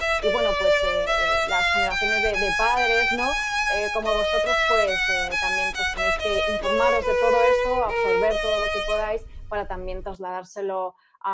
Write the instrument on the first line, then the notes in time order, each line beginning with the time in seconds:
violin
0.00 E5
0.22 D5
1.06 E5
1.48 F5
1.90 G5
2.34 G#5
2.76 G5
3.17 G#5
4.05 D#5
4.46 E5
4.87 F#5
5.31 G#5
5.74 F#5
5.97 E5
6.19 D#5
6.62 C#5
7.01 B4
7.89 A#4
8.30 D#5